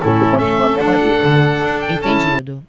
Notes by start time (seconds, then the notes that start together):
0.00 A2 C#4 E4 A4
0.38 A3 A4 E5
0.79 D4 F#5
1.22 D3
1.62 D4
1.80 G5
2.01 C#4 E4 A5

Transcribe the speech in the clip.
Porque continua a mesma alíquota. Entendido.